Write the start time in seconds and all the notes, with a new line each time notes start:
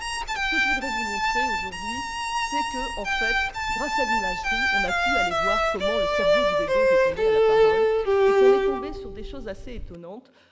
0.00 A#5
0.27 A5
0.35 G5
0.81 A5
1.71 A#5
3.04 G5
3.54 A5
4.43 G5
4.87 F5
5.30 E5
5.79 D5
6.67 C5
7.16 A4
8.04 G4